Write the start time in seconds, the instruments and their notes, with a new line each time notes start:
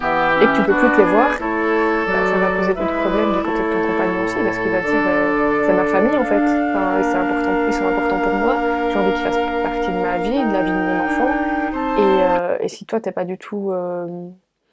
0.00 bassoon E3, clarinet B3, oboe G4, flute E5
0.35 clarinet C#4
0.66 bassoon B3, clarinet D4, oboe F#4, flute D5
1.05 oboe G#4
1.38 bassoon A3, clarinet E4, oboe A4, flute C#5
2.05 bassoon F#3, clarinet F#4, flute D5
2.74 bassoon G#3, clarinet E4, oboe B4, flute E5
3.10 flute D5
3.43 bassoon A3, oboe A4, flute C#5
4.13 bassoon A2
4.81 bassoon D3, flute D5
4.87 clarinet D4
6.18 bassoon D4, flute F5
6.89 bassoon A#3, oboe A#4
10.33 clarinet D#4, bassoon D#4, flute G5
11.03 bassoon D4
11.72 bassoon C4, oboe C5, flute A5